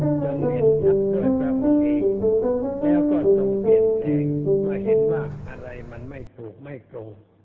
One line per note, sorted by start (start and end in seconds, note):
0.00 0.18 D4
0.18 0.38 C#4
0.41 0.59 B3
0.59 0.79 A3
0.81 1.22 G3
1.22 1.61 C4
1.61 2.00 D4
2.00 2.20 G3
2.20 2.41 A3
2.42 2.61 B3
2.61 2.80 C#4
2.80 3.21 D4
3.23 3.63 G3
3.63 4.04 A3
4.04 4.44 D3
4.45 4.85 G3
4.85 5.26 A3